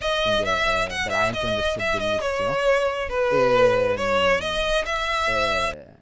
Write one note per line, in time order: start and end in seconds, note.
0.01 0.45 D#5
0.45 0.89 E5
0.89 1.09 F#5
1.09 1.31 E5
1.33 1.77 D#5
1.79 1.99 E5
1.99 2.21 D#5
2.21 3.09 C#5
3.09 3.97 B4
3.97 4.40 C#5
4.40 4.84 D#5
4.85 5.73 E5